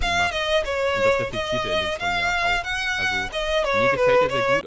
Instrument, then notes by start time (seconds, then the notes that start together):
violin
0.01 F5
0.31 D#5
0.64 C#5
1.32 D#5
1.99 F5
2.63 F#5
3.32 D#5
3.64 C#5
3.96 B4
4.29 C#5